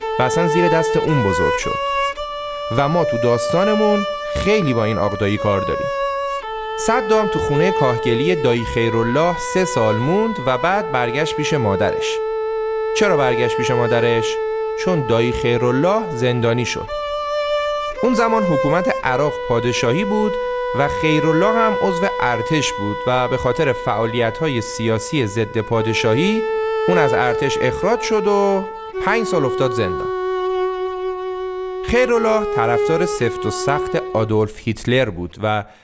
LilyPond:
\new Staff \with { instrumentName = "violin" } { \time 4/4 \tempo 4 = 56 a'4 b'8 cis''8 d''2~ | d''4 cis''4 a'2 | b'2 a'2~ | a'2.~ a'8. d''16~ |
d''8. c''4 b'2~ b'16~ | b'1 | a'2. fis'4~ | fis'2 gis'4 fis'4 | }